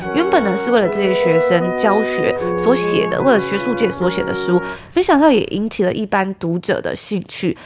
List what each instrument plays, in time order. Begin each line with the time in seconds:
0.00 tuba F#3, trombone C#4, horn A#4, trumpet F#5
0.81 tuba G#3, trombone B3, horn B4, trumpet E5
1.19 tuba A#3
1.58 tuba B3, horn F#4, trumpet D#5
2.36 tuba F3, horn G#4, trumpet C#5
2.79 trombone G#3
3.15 tuba C#3, horn F#4, trumpet B4
3.21 trombone C#4
3.56 horn F4
3.97 tuba F#3, horn F#4, trumpet A#4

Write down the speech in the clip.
原本呢是为了这些学生教学所写的，为了学术界所写的书，没想到也引起了一般读者的兴趣。